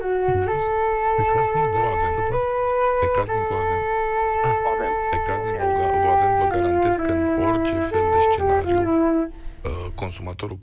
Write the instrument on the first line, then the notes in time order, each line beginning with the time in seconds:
flute
0.00 F#4
0.47 A4
2.31 B4
3.27 A4
5.58 G4
6.50 F4
6.97 E4
7.91 A4
8.38 G4
8.64 F4
8.84 E4